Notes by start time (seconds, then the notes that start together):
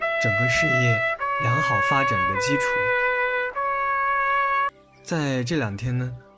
0.01 E5
1.19 C#5
2.34 B4
3.55 C#5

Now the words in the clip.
整个事业良好发展的基础。在这两天呢。